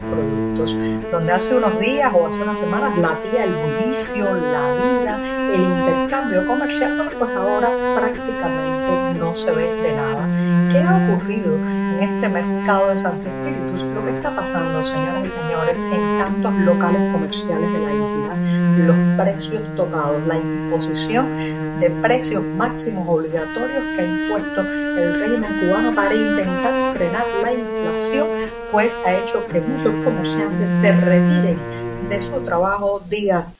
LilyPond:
\new Staff \with { instrumentName = "cello" } { \time 4/4 \tempo 4 = 59 a,4 a4 gis4 a4 | b4 c'4 d'4 b4 | c'4 a4 f4 g4~ | g4 c4 c'4 ais8 gis8 |
g4 gis4 f4 dis4~ | dis2. dis'4 | d'4 dis'8 d'8 c'8 ais8 a4 | ais4 dis4 f4 ais,4 | }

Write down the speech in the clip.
productos, donde hace unos días o hace unas semanas latía el bullicio, la vida, el intercambio comercial, bueno, pues ahora prácticamente no se vende nada ¿Qué ha ocurrido en este mercado de Santi Espíritus? Lo que está pasando, señoras y señores, en tantos locales comerciales de la isla, los precios topados, la imposición de precios máximos obligatorios que ha impuesto el régimen cubano para intentar frenar la inflación, pues ha hecho que muchos comerciantes se retiren de su trabajo, digan